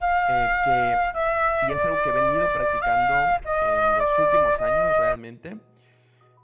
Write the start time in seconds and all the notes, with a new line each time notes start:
0.01 F5
1.14 E5
1.68 D5
2.81 F5
3.44 D#5
3.99 D5
4.57 D#5